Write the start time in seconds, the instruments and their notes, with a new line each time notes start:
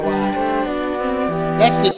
0.00 cello G3, viola D4, flute G4 B4
0.34 cello A3, flute C5
0.64 cello B3, flute F#4 D5
0.99 viola C4
1.28 cello E3, viola B3, flute G4